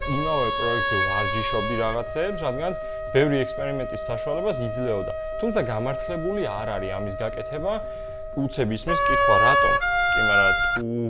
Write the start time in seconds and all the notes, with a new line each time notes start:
0.00 C#5
1.96 D#5
8.87 C#5
9.80 F5